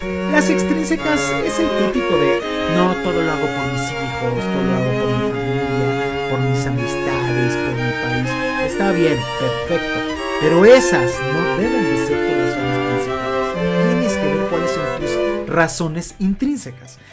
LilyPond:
<<
  \new Staff \with { instrumentName = "violin" } { \time 4/4 \tempo 4 = 124 cis''2 f''4 dis''4 | cis''4 dis''4 f''2~ | f''4 dis''2 f''4~ | f''2 gis''2 |
g''4 gis''4 ais''2 | g''8. b''16 ais''4 a''4 g''4 | a''4 f''2 e''4 | d''2 e''4 d''4 | }
  \new Staff \with { instrumentName = "violin" } { \time 4/4 ais'2 cis''4 c''4 | ais'4 gis'2. | ais'2 gis'2~ | gis'2 cis''4 ais'4~ |
ais'4 c''4 ais'4 d''4 | dis''4 cis''8 c''2 ais'8 | a'2 g'4. c''8~ | c''4 b'4 c''4 b'4 | }
  \new Staff \with { instrumentName = "viola" } { \time 4/4 fis'2 gis'4. fis'8 | f'4 dis'4 cis'2~ | cis'2 c'4 cis'4~ | cis'2 f'2 |
dis'2 f'4 ais'4~ | ais'4 g'4 f'4 g'4 | e'4 f'4 d'4 g'4 | a'4 g'2 f'4 | }
  \new Staff \with { instrumentName = "cello" } { \time 4/4 fis2 cis4 gis4 | ais4 c'4 cis'2 | ais4 fis4 gis4 cis4~ | cis2. d'4 |
dis'4 c'4 d'4 ais4 | dis'4 e'4 f'4 c'4 | cis'4 d'4 b4 c'4 | f4 g4 c'8 b8 a8 gis8 | }
>>